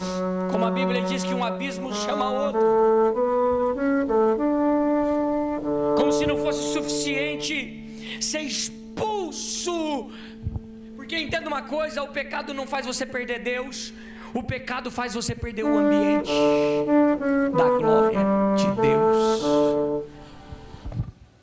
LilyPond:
\new Staff \with { instrumentName = "bassoon" } { \time 4/4 \tempo 4 = 96 fis2. gis4 | a4 b4 cis'8 a8 d'4~ | d'4 d2. | a1~ |
a1~ | a1~ | a4 d'4 d4 d'8 cis'8 | b8 a8 g4 a4 d4 | }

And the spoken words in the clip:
Como a Bíblia diz que um abismo chama outro. Como se não fosse suficiente ser expulso. Porque entenda uma coisa: o pecado não faz você perder Deus, o pecado faz você perder o ambiente da glória de Deus.